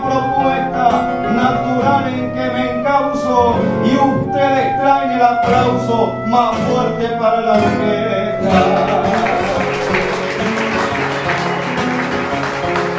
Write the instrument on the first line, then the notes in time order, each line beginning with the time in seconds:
flute
0.00 G5
0.70 F5
2.12 D#5
2.82 D5
3.54 C5
4.25 G5
4.94 F5
5.63 E5
7.08 F5
7.78 E5
8.46 D5